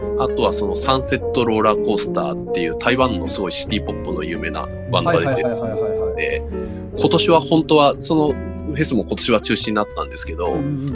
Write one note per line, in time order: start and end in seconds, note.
0.00 0.81 G#3
0.81 1.21 C#4
1.21 1.61 A#3
1.62 2.03 G#3
2.05 2.46 F3
2.46 2.85 A#3
2.85 3.26 C4
3.26 3.67 C#4
3.67 4.06 C#3
4.06 4.87 F#3
4.87 5.28 B2
5.31 5.72 A#3
5.73 6.14 A3
6.14 6.51 A#3
6.51 6.91 F#3
6.92 7.33 G#3
7.33 8.14 C#3
8.14 8.96 F#3